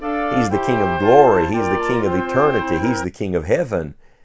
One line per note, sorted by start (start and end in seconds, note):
0.00 0.49 D4
0.00 0.49 A4
0.00 0.51 D5
0.00 0.49 F5
0.49 1.00 E4
0.49 1.00 G4
0.49 1.52 C5
0.49 1.01 G5
1.00 1.52 F4
1.00 1.27 F4
1.00 1.53 A5
1.28 1.52 E4
1.52 2.03 A#3
1.52 2.55 F4
1.52 2.04 D5
1.52 1.78 G5
1.79 1.91 A5
1.91 2.04 A#5
2.03 3.04 C4
2.03 2.81 C5
2.03 3.04 G5
2.56 3.04 E4
2.81 3.04 A#4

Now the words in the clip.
He's the King of glory. He's the King of eternity. He's the King of heaven.